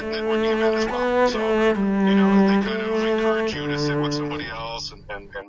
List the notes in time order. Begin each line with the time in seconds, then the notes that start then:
0.00 A3
0.89 B3
1.32 A3
1.75 G3
2.64 A3
3.53 D3